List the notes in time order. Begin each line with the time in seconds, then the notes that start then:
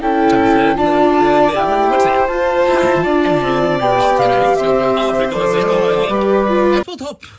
0.00 C#4 E4 A4 G5
0.75 D4 F4 D5 A5
1.52 E4 G4 G5
1.89 C5
2.27 F4 A5
2.67 E4
3.03 D4 D5
3.42 C4
3.80 B3 G4 G5
4.18 F5
4.55 C4 C5 E5
5.32 F3 A4 D5
6.08 G3 G4 B4
6.48 F4